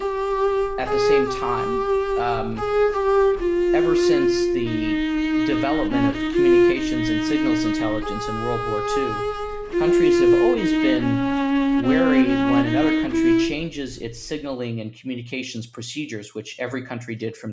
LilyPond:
\new Staff \with { instrumentName = "viola" } { \time 4/4 \tempo 4 = 142 g'2 gis'4 g'4~ | g'2 gis'4 g'4 | f'2. dis'4~ | dis'2 cis'8 dis'8 f'4 |
dis'2. gis'4~ | gis'2. f'4~ | f'4 dis'4 cis'2 | c'4 cis'4 dis'4 e'4 | }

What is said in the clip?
at the same time, um, ever since the development of communications and signals intelligence in World War II, countries have always been wary when another country changes its signaling and communications procedures, which every country did from